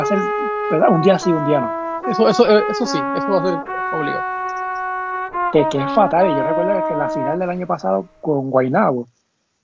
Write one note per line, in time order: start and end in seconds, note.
0.00 0.81 G#4
0.81 1.21 F#4
1.21 2.03 E4
2.03 2.44 F#4
2.46 2.83 G#4
2.83 3.66 C#4
3.66 5.32 F#4
5.33 5.53 F4
5.57 5.74 D#4
5.74 6.16 C#4
6.16 7.40 D#4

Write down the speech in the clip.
a ser ¿verdad? un día sí, un día no. Eso, eso, eso sí, eso va a ser obligado. Que, que es fatal. Yo recuerdo que la final del año pasado con Guaynabo,